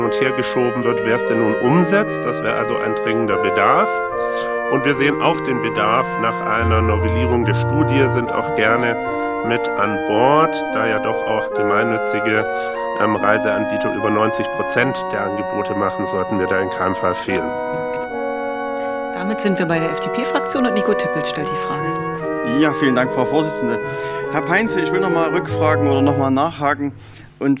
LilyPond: <<
  \new Staff \with { instrumentName = "trumpet" } { \time 4/4 \tempo 4 = 73 dis''1 | f''4 d''4 c''2~ | c''4 ais'4 f''2 | g''2 f''4 fis''8 ais''8 |
gis''2 ais''2~ | ais''4 fis''2. | e''4 d''4 cis''4 dis''8 cis''8 | b'2 ais'4 gis'4 | }
  \new Staff \with { instrumentName = "horn" } { \time 4/4 c''4 ais'8 c''8 cis''4 c''4~ | c''4. ais'2~ ais'8 | a'4 f'4 ais'2~ | ais'4 c''2 cis''4 |
dis''4 cis''2.~ | cis''4 b'4 cis''2 | ais'4 b'4 ais'2~ | ais'8 gis'4. g'4 dis'4 | }
  \new Staff \with { instrumentName = "trombone" } { \time 4/4 gis'4 ais'4 gis'8 g'8 gis'4 | f'2 g'4 f'4~ | f'8 dis'8 d'4. dis'8 f'8 d'8 | dis'2 gis'4 fis'8 f'8 |
dis'4 f'4 fis'2~ | fis'8 e'8 dis'4 cis'2 | fis'2. g'4 | dis'4 e'8 cis'8 ais8 b16 cis'16 b4 | }
  \new Staff \with { instrumentName = "tuba" } { \time 4/4 gis4 g4 dis4 gis4 | a4 ais4 dis4 f4 | f,4 ais,4 ais8 c'8 d'8 ais8 | dis'8 d'8 c'8 ais8 gis4 ais4 |
c'4 cis'4 fis2 | ais4 b4 ais2 | fis4 b4 fis8 e8 dis4 | gis4 cis4 dis4 gis,4 | }
>>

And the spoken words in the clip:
und her geschoben wird, wer es denn nun umsetzt. Das wäre also ein dringender Bedarf. Und wir sehen auch den Bedarf nach einer Novellierung der Studie, sind auch gerne mit an Bord, da ja doch auch gemeinnützige ähm, Reiseanbieter über 90 Prozent der Angebote machen, sollten wir da in keinem Fall fehlen. Damit sind wir bei der FDP-Fraktion und Nico Tippel stellt die Frage. Ja, vielen Dank, Frau Vorsitzende. Herr Peinze, ich will noch mal rückfragen oder noch mal nachhaken, und